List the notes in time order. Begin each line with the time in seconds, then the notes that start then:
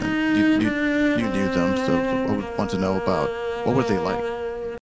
0.00 D#4
0.63 D4
1.20 C4
2.38 A#3